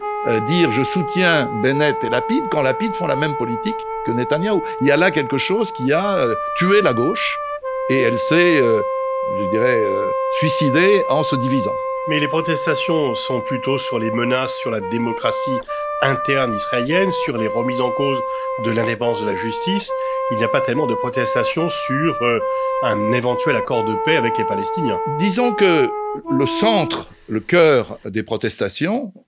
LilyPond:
\new Staff \with { instrumentName = "saxophone" } { \time 4/4 \tempo 4 = 71 gis'2 a'2~ | a'2. d''4~ | d''4 c''2.~ | c''1~ |
c''4. ais'8 c''8 d''4. | b'8 c''2 ais'4 c''8~ | c''8 b'8 c''8 d''4 c''4 b'8 | a'2 gis'4 e'4 | }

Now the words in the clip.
euh, dire je soutiens Bennett et Lapide quand Lapide font la même politique que Netanyahou. Il y a là quelque chose qui a euh, tué la gauche et elle s'est, euh, je dirais, suicidée en se divisant. Mais les protestations sont plutôt sur les menaces sur la démocratie interne israélienne, sur les remises en cause de l'indépendance de la justice. Il n'y a pas tellement de protestations sur un éventuel accord de paix avec les Palestiniens. Disons que le centre, le cœur des protestations,